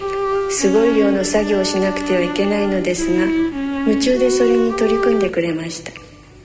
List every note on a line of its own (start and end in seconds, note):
0.00 0.57 G4
0.58 1.17 C#4
1.20 2.96 D4
2.97 3.52 E4
3.52 4.10 C#4
4.14 4.69 F#4
4.69 5.28 G4